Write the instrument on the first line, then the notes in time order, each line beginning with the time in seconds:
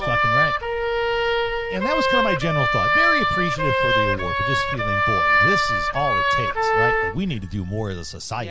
oboe
0.00 D5
0.61 A#4
1.80 C5
2.40 D5
3.58 C5
4.17 C#5
4.78 D5
5.94 C#5
6.55 A4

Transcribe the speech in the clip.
home. fucking right. And that was kind of my general thought. Very appreciative for the award, but just feeling, boy, this is all it takes, right? Like we need to do more as a society.